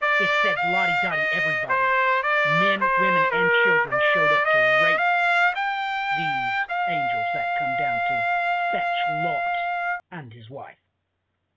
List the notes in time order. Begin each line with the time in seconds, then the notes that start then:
0.01 D5
0.56 F5
1.10 D#5
1.68 C5
2.22 D5
2.80 C5
3.31 A#4
3.91 D5
4.45 D#5
4.97 F5
5.55 G5
6.68 F5